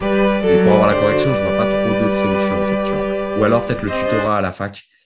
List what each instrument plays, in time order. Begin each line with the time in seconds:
0.00 cello G3, viola G4, violin B4 D5
0.41 cello F#3, violin A4, viola A4
0.67 violin B4
0.87 cello D3, viola G4, violin C5
1.07 viola F#4
1.25 cello G3, viola G4, violin B4
3.86 cello C4, violin C5 D#5
4.06 cello D4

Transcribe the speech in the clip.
c'est pour avoir la correction, je vois pas trop d'autres solutions en fait, tu vois. Ou alors peut-être le tutorat à la fac.